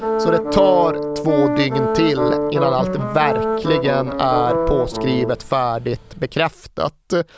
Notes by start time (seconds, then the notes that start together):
0.00 A3
0.42 D3
1.25 D4
1.69 A3
2.15 D3
2.53 E3
2.77 F#3
2.98 G#3
3.18 A3
3.63 E3
3.82 B2
4.04 C#3
4.29 D3
4.44 E3
4.91 A2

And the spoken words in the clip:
Så det tar två dygn till innan allt verkligen är påskrivet, färdigt, bekräftat.